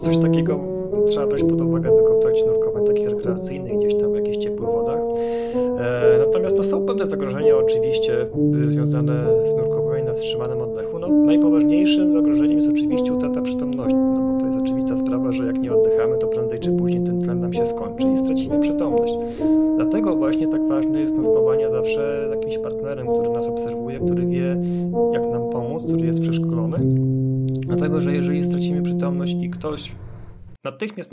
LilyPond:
\new Staff \with { instrumentName = "tuba" } { \time 4/4 \tempo 4 = 65 e8 fis8 gis8 e8 a4 gis8 fis8 | gis4 ais4 b8 a8 g4 | a4 d4 a2 | d'2 b4 c'4~ |
c'4 a4 f4 ais8 c'8 | d'8 ais8 dis'2 a4~ | a4 ais4 f4 ais4 | e4 c4 f2 | }